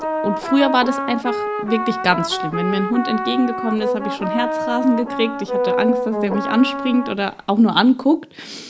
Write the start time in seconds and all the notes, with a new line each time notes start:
0.00 D#4
0.43 E4
0.58 D#4
0.84 C#4
1.24 G#4
1.66 F#4
2.11 E4
2.30 F#4
2.53 G#4
2.93 F#4
3.79 B3
3.98 C#4
4.21 D#4
5.05 C#4
5.46 B3
6.09 G#3
6.32 C#4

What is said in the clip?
und früher war das einfach wirklich ganz schlimm. Wenn mir ein Hund entgegengekommen ist, habe ich schon Herzrasen gekriegt. Ich hatte Angst, dass der mich anspringt oder auch nur anguckt.